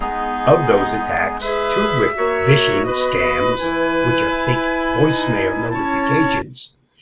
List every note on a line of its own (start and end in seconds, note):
0.00 2.14 G#3
0.00 1.43 B3
0.00 1.40 D#4
0.00 1.41 G#4
1.40 2.15 G#4
1.40 2.11 B4
1.40 2.83 E5
2.15 2.85 A#3
2.15 3.57 F#4
2.15 2.86 C#5
2.83 3.56 B3
2.83 5.72 B4
2.83 3.55 D#5
3.58 4.28 E3
3.58 6.42 E4
3.58 5.69 G#5
4.28 4.99 E4
5.00 5.71 D#4
5.69 6.42 C#4
5.69 6.42 C#5
5.69 6.41 A5